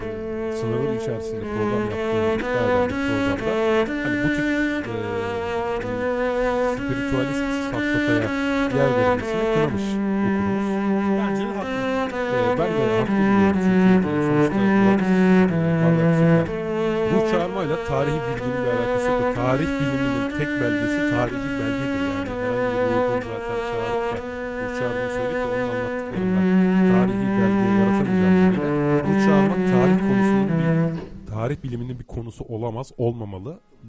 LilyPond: \new Staff \with { instrumentName = "cello" } { \time 4/4 \tempo 4 = 62 a4. gis8 a8 b8 cis'8 a8 | d'4 ais4 b4 cis'4 | d'8 cis'8 b8 a8 g2 | c'8 b8 a8 g8 fis8 d8 g8 fis8 |
e4 a4 ais4 b4 | cis'4 d'4 cis'4 b4 | ais4 b2 fis4 | g4 fis8 d8 g8 fis8 g8 e8 | }